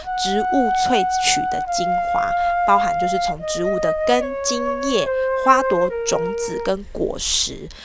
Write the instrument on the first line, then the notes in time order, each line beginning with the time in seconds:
flute
0.00 F#5
1.66 F5
3.39 D#5
4.21 C#5
5.06 C5
5.89 A#4